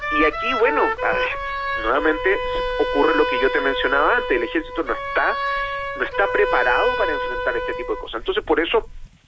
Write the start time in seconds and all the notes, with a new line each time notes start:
0.00 D5
0.32 E5
0.62 A4
0.98 B4
1.29 C#5
1.93 B4
4.85 C#5
6.12 B4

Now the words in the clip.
y aquí, bueno, nuevamente ocurre lo que yo te mencionaba antes, el ejército no está no está preparado para enfrentar este tipo de cosas. Entonces, por eso